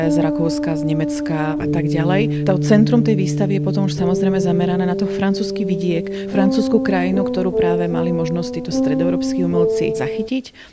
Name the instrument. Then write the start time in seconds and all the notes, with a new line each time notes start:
tuba
0.00 D4
1.59 D3
3.97 G3
6.31 C4
7.13 B3
7.51 A3
7.90 B3
8.71 C4
9.51 A3